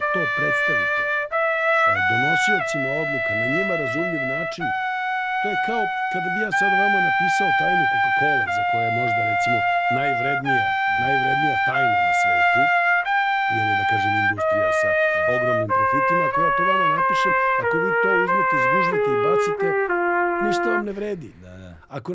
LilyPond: \new Staff \with { instrumentName = "trumpet" } { \time 4/4 \tempo 4 = 92 d''2 e''4 fis''4 | e''2. fis''4~ | fis''2 g''2~ | g''4 f''2. |
g''2 f''2 | g''2 dis''2 | c''4 cis''4 c''4 ais'4 | c''4 gis'4 g'8 f'4. | }